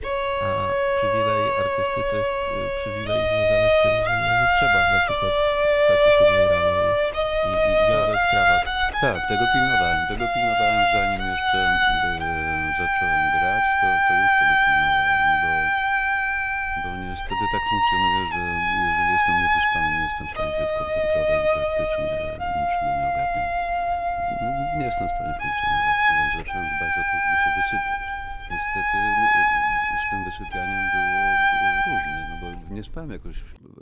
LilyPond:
\new Staff \with { instrumentName = "violin" } { \time 4/4 \tempo 4 = 59 cis''2. dis''4 | f''4 d''2 dis''4 | f''8 fis''16 gis''16 fis''4 f''4 fis''4 | g''1~ |
g''4 ais''4 gis''2 | dis''2 f''2~ | f''4 gis''4 g''2 | gis''2 g''2 | }